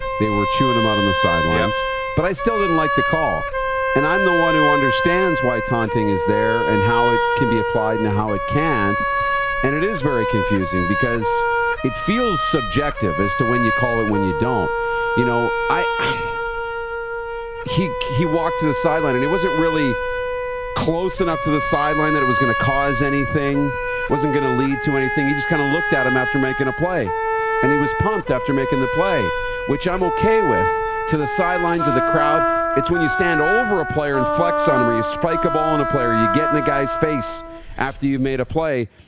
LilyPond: \new Staff \with { instrumentName = "oboe" } { \time 4/4 \tempo 4 = 51 c''2 cis''4 c''4~ | c''4 ais'2 cis''4~ | cis''8 b'8 cis''8 ais'8 dis''4 cis''4 | ais'2. b'4~ |
b'2 cis''2 | b'8 a'8 gis'2 a'4 | b'4. a'4 gis'8 e'4 | fis'4 d'4 e'2 | }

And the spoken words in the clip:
They were chewing him out on the sidelines. But I still didn't like the call. And I'm the one who understands why taunting is there and how it can be applied and how it can't. And it is very confusing because it feels subjective as to when you call it when you don't. You know, I he he walked to the sideline and he wasn't really close enough to the sideline that it was going to cause anything, wasn't going to lead to anything. He just kind of looked at him after making a play. And he was pumped after making the play, which I'm okay with. To the sideline, to the crowd, it's when you stand over a player and flex on him, or you spike a ball on a player, you get in a guy's face after you've made a play.